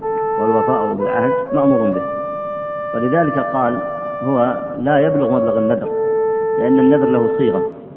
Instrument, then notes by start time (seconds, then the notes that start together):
horn
0.01 A4
0.98 B4
1.46 C#5
1.93 D5
4.86 C#5
5.82 A4